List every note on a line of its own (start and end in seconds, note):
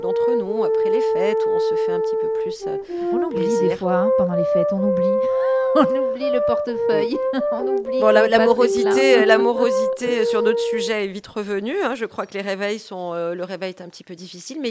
0.00 0.45 A#4
0.45 2.60 A4
2.60 2.83 G4
2.88 3.30 F4
3.30 3.78 A#4
3.82 4.30 C5
4.30 4.77 D5
4.77 6.19 C5
6.19 6.67 D5
6.67 7.12 A#4
7.12 7.36 C5
7.37 7.59 D5
7.59 7.83 G4
7.85 8.32 C5
8.34 8.56 B4
8.56 9.52 G4
9.52 9.99 C5
10.01 10.96 A#4